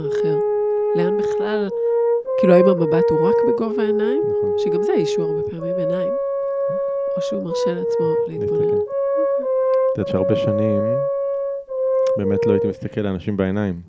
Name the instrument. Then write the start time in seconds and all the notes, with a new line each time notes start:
horn
0.00 G#4
1.67 A#4
2.24 C5
2.77 A#4
3.61 G#4
5.58 C#5
7.47 B4
7.74 A#4
8.32 G#4
8.86 C#5
9.41 C5
9.99 C#5
11.67 C5
12.21 A#4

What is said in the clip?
האחר. לאן בכלל, כאילו, האם המבט הוא רק בגובה העיניים? נכון. שגם זה אישו הרבה פעמים עיניים, או שהוא מרשה לעצמו להתבונן. להסתכל. אוקיי. את יודעת שהרבה שנים באמת לא הייתי מסתכל לאנשים בעיניים.